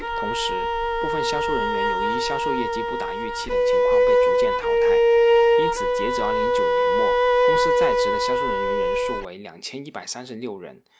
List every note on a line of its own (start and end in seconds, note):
0.00 3.46 A#4
3.48 4.62 B4
4.62 5.75 A#4
5.75 9.22 B4